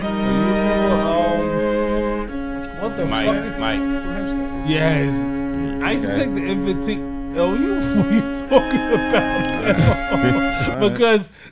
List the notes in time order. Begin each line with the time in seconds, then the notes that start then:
0.00 G3 D#4 A#4 D#5
1.12 G#3 G#4 C5
2.28 C#4 F5
4.56 C#3
7.37 C#4
8.48 C4 D#4 G#5
9.62 C#4 F5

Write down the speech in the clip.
But you remember um What the Mike, fuck is Mike. From Hempstead. yes Mm. I used Okay. to take the M15. Oh, you what you talking about? now? because